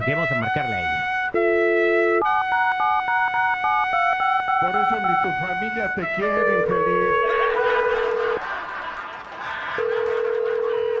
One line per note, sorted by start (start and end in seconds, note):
0.00 0.41 E5
0.41 1.30 F#5
1.34 2.23 E5
2.24 6.01 F#5
6.01 6.21 E5
6.21 6.65 D5
6.69 7.54 C#5
7.54 7.99 B4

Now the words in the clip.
Ok, vamos a marcarle a ella. Por eso ni tu familia te quiere, infeliz.